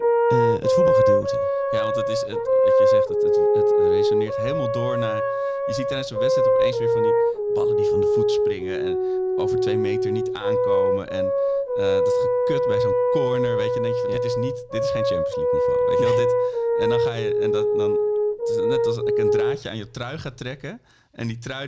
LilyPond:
\new Staff \with { instrumentName = "horn" } { \time 4/4 \tempo 4 = 98 ais'4 c''4 cis''4.~ cis''16 ais'16 | c''4 gis'2 cis''4~ | cis''2 c''4 ais'4 | gis'2 fis'2~ |
fis'4 b'4 cis''4 b'4~ | b'1 | cis''4 b'2 ais'4 | gis'2 ais'4 gis'4 | }